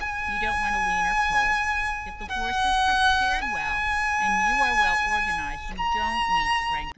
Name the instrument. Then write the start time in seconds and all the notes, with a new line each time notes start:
violin
0.00 G#5
2.29 F#5
3.41 G#5
5.77 A#5